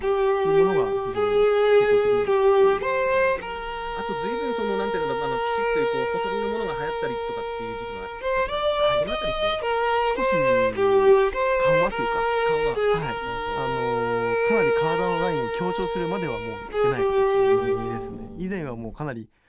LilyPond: \new Staff \with { instrumentName = "violin" } { \time 4/4 \tempo 4 = 106 g'2 gis'2 | g'4 c''4 ais'2~ | ais'1~ | ais'2~ ais'8 c''8 d''4 |
dis''4 ais'4 c''4 g'4 | c''4 ais'4. gis'8 ais'4~ | ais'1~ | ais'4. gis'8 g'2 | }